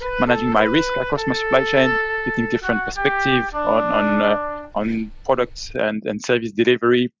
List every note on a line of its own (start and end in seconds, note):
0.00 0.27 B4
0.27 0.55 A4
0.55 1.15 B4
1.16 2.61 A4
2.61 2.91 F#4
2.95 3.52 G4
3.52 4.70 D4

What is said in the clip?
managing my risk across my supply chain, getting different perspective on on uh, on products and, and service delivery.